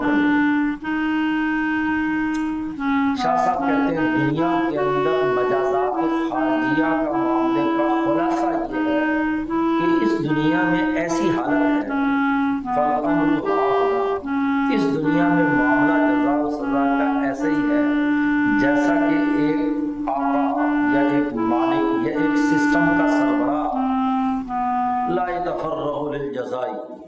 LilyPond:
\new Staff \with { instrumentName = "clarinet" } { \time 4/4 \tempo 4 = 76 d'4 dis'2~ dis'8 cis'8 | b8 cis'8 dis'8 e'8 fis'4. e'8 | dis'4 e'2 dis'4 | e'4 dis'4 e'8 d'8 cis'4 |
b8 d'8 g'4 cis'4 d'4~ | d'4 cis'4 d'2~ | d'4. cis'8 d'4 e'4 | d'2 c'4 b4 | }